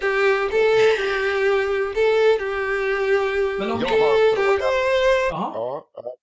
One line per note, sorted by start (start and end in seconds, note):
0.01 0.49 G4
0.51 0.97 A4
0.97 1.93 G4
1.94 2.38 A4
2.38 3.83 G4
3.89 4.36 A4
4.36 4.59 G4
4.59 5.32 C5